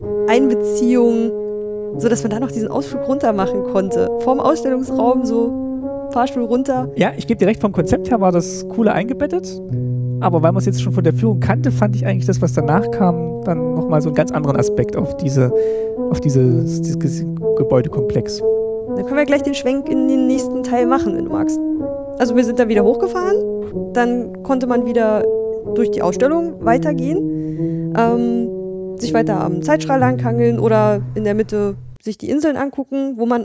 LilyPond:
\new Staff \with { instrumentName = "tuba" } { \time 4/4 \tempo 4 = 62 gis2 cis4 cis'8 b8 | ais4 c'4 cis'4 cis4 | fis2 b,2~ | b,4 ais4 b4 gis8 cis'8 |
a8 b8 e4 a8 gis8 a8 b8 | cis'8 dis'8 b8 e'8 dis'8 cis'8 b8 ais8 | gis8 fis4 b8 a8 gis8 fis8 e8 | dis8 e8 fis4 dis4 b,4 | }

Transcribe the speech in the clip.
Einbeziehung, so dass man da noch diesen Ausflug runter machen konnte. Vorm Ausstellungsraum so Fahrstuhl runter. ja, ich gebe dir recht, vom Konzept her war das cooler eingebettet. Aber weil man es jetzt schon von der Führung kannte, fand ich eigentlich das, was danach kam, dann nochmal so einen ganz anderen Aspekt auf diese, auf dieses, dieses Gebäudekomplex. Dann können wir gleich den Schwenk in den nächsten Teil machen, wenn du magst. Also wir sind dann wieder hochgefahren, dann konnte man wieder durch die Ausstellung weitergehen, ähm, sich weiter am Zeitstrahl langhangeln oder in der Mitte sich die Inseln angucken, wo man